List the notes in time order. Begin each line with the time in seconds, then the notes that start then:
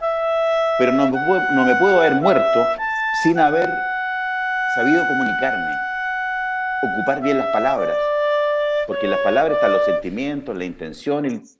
0.00 E5
1.12 F#5
2.21 E5
2.77 A5
3.34 F#5
7.20 E5
7.76 D5
8.88 C#5
9.46 D5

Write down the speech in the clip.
pero no me puedo, no me puedo haber muerto sin haber sabido comunicarme, ocupar bien las palabras, porque en las palabras están los sentimientos, la intención y